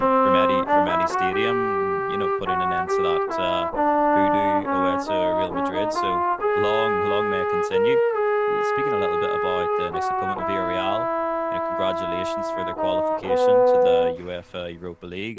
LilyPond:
\new Staff \with { instrumentName = "trombone" } { \time 4/4 \tempo 4 = 136 c'4. d'8 e'8 fis'8 g'4~ | g'4. fis'4 g'4 e'8~ | e'8 d'2 cis'4 dis'8~ | dis'8 cis'8 dis'8 f'4 gis'4.~ |
gis'4. ais'4 gis'4.~ | gis'2~ gis'8 fis'4 e'8~ | e'1~ | e'4 dis'4 b2 | }